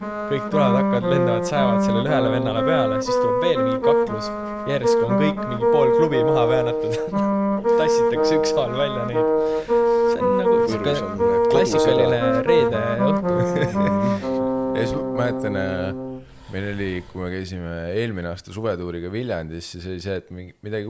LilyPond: \new Staff \with { instrumentName = "bassoon" } { \time 4/4 \tempo 4 = 118 gis4 g4 f4 g4 | c4 c'4 b4 c'8 ais8 | gis4. ais8 g8 gis8 ais4 | dis2 g4 ais4 |
dis4 gis4 dis4 ais4 | b8 ais8 gis4 ais4 dis4 | c'8 ais8 gis8 g8 f4 g4 | c1 | }